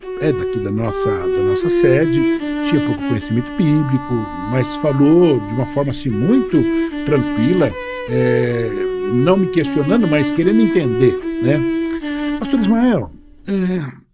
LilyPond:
\new Staff \with { instrumentName = "viola" } { \time 4/4 \tempo 4 = 150 fis'2 g'4 fis'4 | f'4 e'4 d'4. cis'8 | d'1~ | d'2.~ d'16 fis'8.~ |
fis'16 e'4 d'2 b'8.~ | b'16 a'4 fis'2~ fis'8. | cis'4 d'4 e'4 fis'4 | e'2 d'4 cis'4 | }